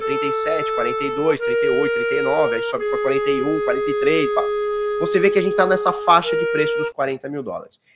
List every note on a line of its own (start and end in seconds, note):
0.00 1.37 A4
1.38 2.76 A#4
2.76 6.21 G#4
6.22 6.91 A#4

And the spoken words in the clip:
37, 42, 38, 39, aí sobe para 41, 43. Você vê que a gente está nessa faixa de preço dos 40 mil dólares.